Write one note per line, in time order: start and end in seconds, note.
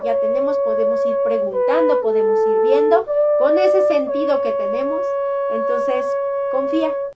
0.00 1.52 C#5
1.52 2.02 B4
2.02 3.04 A4
3.06 4.07 D5
4.07 7.12 C#5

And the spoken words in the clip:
ya tenemos, podemos ir preguntando, podemos ir viendo, con ese sentido que tenemos. Entonces, confía,